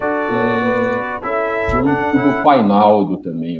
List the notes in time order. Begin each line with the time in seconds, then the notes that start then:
0.00 D4 F#4 A4 D5
0.32 C#4
0.60 B3 B4
1.22 C#4 E4 A4 E5
1.85 D4 F#5
2.15 C#4 E4